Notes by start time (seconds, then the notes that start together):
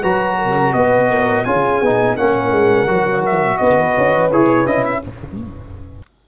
0.00 F#3 F#4 B4 A#5
0.37 A#4
0.73 B3 B4 D#5
1.09 A#4
1.44 C#4 F4 G#4 G#5
1.81 B3 D#4
2.16 A#3 C#4 A#4 F#5
2.51 G#3
2.87 F#3 F#4
3.25 E5
3.57 B3 B4 D#5
3.97 C#4
4.31 E4 G#4 C#5
4.65 C#4 E4 D#5
4.85 E5